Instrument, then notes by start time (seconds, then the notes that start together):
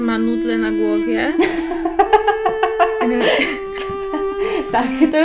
viola
0.00 E4
2.05 A4
3.41 G4
4.78 C4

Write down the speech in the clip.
ma nudle na głowie. tak, to